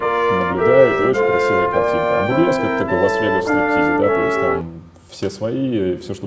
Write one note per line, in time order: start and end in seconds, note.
0.00 0.57 A#3
0.00 0.56 F4
0.00 1.12 A#4
0.00 0.58 D5
0.56 0.86 A3
0.56 1.14 G4
0.56 1.13 E5
0.89 1.13 G3
1.12 1.71 A3
1.12 2.28 F4
1.12 1.70 C5
1.12 1.70 F5
1.71 2.28 A#3
1.71 2.30 D5
1.71 2.87 G5
2.28 2.86 C4
2.28 3.44 E4
2.28 2.58 C5
2.58 2.87 A#4
2.87 3.45 C#4
2.87 4.32 A4
2.87 3.44 A5
3.46 4.03 D4
3.46 4.05 D4
3.46 4.01 F5
4.01 4.61 A3
4.01 4.61 C#4
4.01 4.59 E5
4.32 4.61 G4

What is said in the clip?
наблюдают, и очень красивая картинка. А бурлеск— это такой Лас-Вегас в стриптизе, да, то есть там все свои, все, что